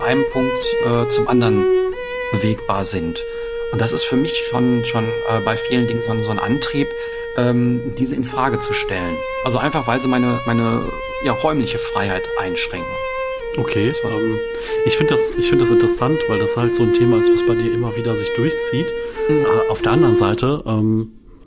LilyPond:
\new Staff \with { instrumentName = "viola" } { \time 4/4 \tempo 4 = 94 ais'8 b'8 ais'8 gis'8 fis'4 b'4 | ais'1~ | ais'1~ | ais'4 gis'4 c''4 cis''4~ |
cis''4 c''4 ais'2 | c''4 ais'2 a'4 | f'4 ais'4 f'2 | ais'2 a'4 f'4 | }